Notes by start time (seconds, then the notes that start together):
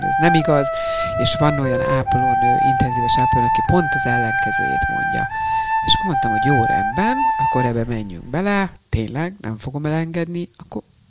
0.00 G5
0.39 E5
1.61 C5
2.05 G5
2.86 A5
3.67 G5
5.29 A5
6.11 G5
6.92 A5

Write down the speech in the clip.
Ez nem igaz, és van olyan ápolónő, intenzíves ápolónő, aki pont az ellenkezőjét mondja. És akkor mondtam, hogy jó, rendben, akkor ebbe menjünk bele, tényleg, nem fogom elengedni, akkor